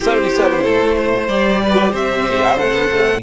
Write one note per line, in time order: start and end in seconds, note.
0.00 0.33 C4
0.00 1.28 E4
0.00 0.63 G4
0.00 1.28 C5
0.33 0.65 B3
0.63 1.28 A3
0.63 0.95 A4
0.97 1.61 C5
1.28 1.92 G3
1.28 2.56 G4
1.28 1.92 D5
1.63 1.91 B4
1.91 2.57 C4
1.91 3.19 C5
1.91 2.58 E5
2.56 2.72 A3
2.56 3.19 A4
2.56 3.19 F#5
2.72 2.88 B3
2.91 3.19 A3